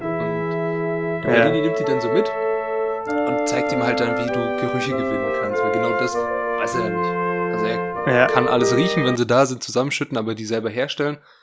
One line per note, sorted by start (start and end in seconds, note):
0.00 1.23 E3
0.00 1.82 E4
0.00 1.21 G#4
0.00 3.06 E5
1.21 3.06 A3
1.21 3.05 C#5
1.82 4.27 A4
3.06 3.67 D4
3.06 4.88 D5
3.06 4.26 F5
3.68 4.28 C4
4.26 4.89 B3
4.26 5.49 G4
4.26 4.88 G5
4.88 5.21 C4
4.88 6.10 C5
4.88 5.52 E5
5.22 5.51 A#3
5.49 6.12 A3
5.49 8.55 F4
5.49 6.13 F5
6.12 6.72 A#3
6.12 6.27 A#4
6.12 6.73 D5
6.27 6.42 C5
6.43 6.74 A#4
6.72 7.94 F3
6.72 7.98 A4
6.72 7.95 C5
7.95 8.26 A#3
7.95 9.16 A#4
7.95 8.56 D5
8.26 8.57 A3
8.56 9.16 G3
8.56 9.16 G4
8.56 9.16 D#5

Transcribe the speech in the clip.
Und der Ja. Baldini nimmt die dann so mit und zeigt ihm halt dann, wie du Gerüche gewinnen kannst. Weil genau das weiß er ja nicht. Also er Ja. kann alles riechen, wenn sie da sind, zusammenschütten, aber die selber herstellen,